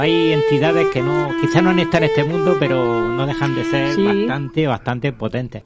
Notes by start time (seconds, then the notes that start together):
0.00 A4
0.63 G4
0.97 F4
1.28 E4
1.96 A4
2.31 G4
2.63 F4
3.28 E4